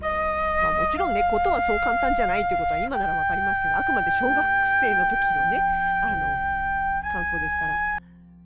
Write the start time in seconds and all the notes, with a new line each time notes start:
0.01 D#5
0.96 F5
2.92 G5
7.02 G#5